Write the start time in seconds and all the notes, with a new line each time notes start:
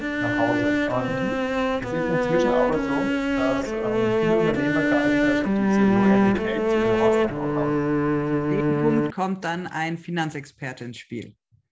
0.00 D4
0.90 C4
1.83 B3
2.73 C#4
3.65 A3
4.55 D4
5.44 G3
6.37 A3
7.29 D3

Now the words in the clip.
nach Hause. Und mhm. Es ist inzwischen aber so, dass ähm, viele Unternehmer gar nicht mehr so diese Loyalität zu ihrer Hausbank auch haben dem Punkt kommt dann ein Finanzexperte ins Spiel.